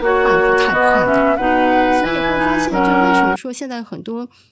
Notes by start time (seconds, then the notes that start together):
0.00 A#3 F#4 C#5
0.69 B3 D#5
1.03 C#4 E5
1.36 B2 D#4 B4 F#5
2.02 E3 E4 G#5
2.35 D#4
2.69 F#3 C#4 A#4 F#5